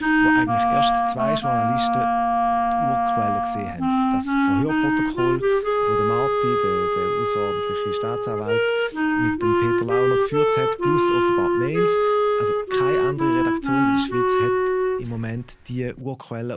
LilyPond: \new Staff \with { instrumentName = "clarinet" } { \time 4/4 \tempo 4 = 128 dis'4 ais4. a8 ais4~ | ais1 | c'4 cis'4 dis'4 f'8 g'8 | gis'1~ |
gis'2 ais'4 dis'4 | f'4 g'4 a'4 f'4~ | f'4 gis'2 fis'4 | e'4 cis'4 fis'2 | }